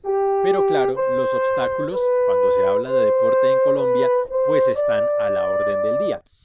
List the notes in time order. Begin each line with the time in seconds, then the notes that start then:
0.03 G4
0.95 C5
1.91 B4
2.85 C5
3.77 B4
4.30 C5
4.74 D5